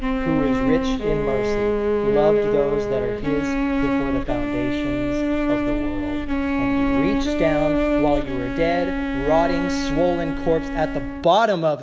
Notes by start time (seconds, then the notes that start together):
0.00 C4
1.00 G#3
3.23 C#4
4.27 D4
6.27 C#4
7.25 D4
8.25 C#4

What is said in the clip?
who is rich in mercy, loved those that are His before the foundations of the world. And He reached down while you were dead, rotting, swollen corpse at the bottom of